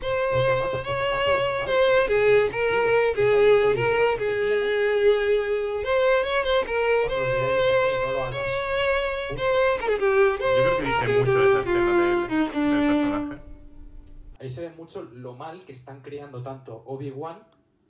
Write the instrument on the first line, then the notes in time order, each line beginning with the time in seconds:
violin
0.02 C5
0.84 C#5
1.66 C5
2.07 G#4
2.52 A#4
3.15 G#4
3.76 A#4
4.18 G#4
5.84 C5
6.23 C#5
6.44 C5
6.67 A#4
7.08 C5
8.31 C#5
9.37 C5
9.80 A#4
9.88 G#4
9.99 G4
10.39 C5
10.84 A#4
11.05 G#4
11.25 G4
11.66 F4
12.28 D#4
12.53 D4